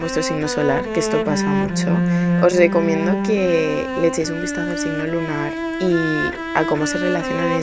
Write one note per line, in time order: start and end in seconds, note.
0.00 0.41 C4
0.42 0.84 B3
0.84 1.26 A3
1.26 1.68 G3
1.69 2.51 F3
2.51 3.35 G3
3.35 4.19 C4
4.23 5.07 D4
5.07 5.91 E4
5.91 6.33 F4
6.35 6.77 E4
6.78 7.19 D4
7.19 7.62 C4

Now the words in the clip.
vuestro signo solar, que esto pasa mucho, os recomiendo que le echéis un vistazo al signo lunar y a cómo se relacionan el